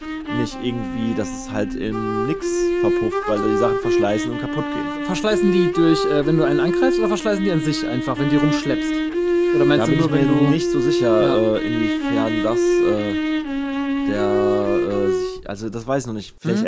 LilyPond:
\new Staff \with { instrumentName = "viola" } { \time 4/4 \tempo 4 = 125 dis'8 d'8 c'2. | g'4 f'4. g'16 gis'16 g'4 | f'8 dis'8 d'2 f'4 | g'4 f'2 dis'4~ |
dis'4 d'4 dis'4 f'4~ | f'8 dis'8 cis'4 f'2 | dis'4 cis'8 dis'8 f'4 dis'4 | cis'4. fis'4 f'8 fis'4 | }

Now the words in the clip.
nicht irgendwie, dass es halt im Nix verpufft, weil da die Sachen verschleißen und kaputt gehen. Verschleißen die durch, äh, wenn du einen angreifst, oder verschleißen die an sich einfach, wenn die rumschleppst? Oder meinst Da du bin nur, ich mir wenn du. nicht so sicher, äh, inwiefern das äh, der äh, sich, also das weiß ich noch nicht. Vielleicht Mhm.